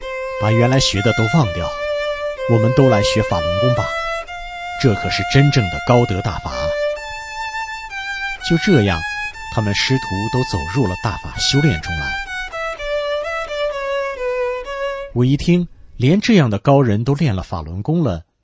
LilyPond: \new Staff \with { instrumentName = "violin" } { \time 4/4 \tempo 4 = 127 c''2 f''4 d''4~ | d''4 c''2 d''4 | e''4 f''2.~ | f''4.~ f''16 d''4 a''4~ a''16~ |
a''8. g''4 fis''4 gis''4 a''16~ | a''1 | fis''4 g''4 fis''8 e''8 d''4 | e''8 d''8 cis''4 b'4 cis''4 | }